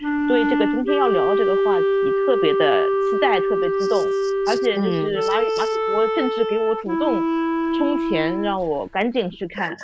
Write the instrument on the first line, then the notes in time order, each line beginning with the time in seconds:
clarinet
0.00 D4
0.83 G4
5.13 A4
6.85 E4